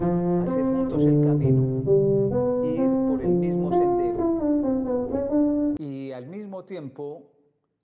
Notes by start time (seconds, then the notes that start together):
0.00 F3
0.46 C4
0.92 D3
1.42 C3
1.85 G3
2.31 B3
2.77 C4
3.23 F3
3.70 F4
4.18 E4
4.40 D4
4.63 C4
4.85 B3
5.11 C#4
5.29 D4